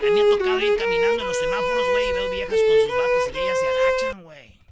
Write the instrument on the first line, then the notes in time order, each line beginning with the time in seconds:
violin
0.00 G#4
0.40 F#4
0.59 G#4
0.78 A#4
1.18 B4
2.50 A4
2.88 B4
3.33 C5